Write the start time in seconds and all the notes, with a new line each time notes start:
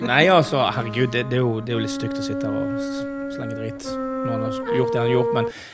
0.00 G#3
1.68 C#4
3.83 C4
4.65 A#3